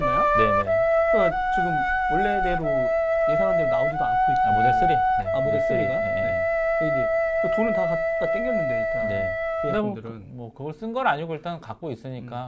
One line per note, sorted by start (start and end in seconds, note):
0.00 0.64 D5
0.65 1.30 E5
1.30 2.61 F#5
2.62 3.92 E5
3.92 5.22 F#5
5.24 9.80 E5